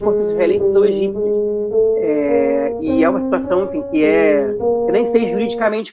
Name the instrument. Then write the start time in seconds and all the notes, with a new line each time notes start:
tuba
0.00 G#3
0.59 G3
1.14 G#3
1.70 A3
2.27 A#3
2.86 C4
3.43 C#4
4.01 G#3
4.59 A#3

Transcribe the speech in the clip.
forças israelenses ou egípcias. É, e é uma situação, enfim, que é. Eu nem sei juridicamente